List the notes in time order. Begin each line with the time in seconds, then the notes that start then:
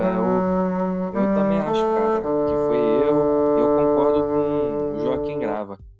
0.00 F#3
1.14 G3
1.64 A3
2.22 D3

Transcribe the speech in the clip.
eu, eu também acho, cara, que foi erro e eu concordo com o Joaquim Grava.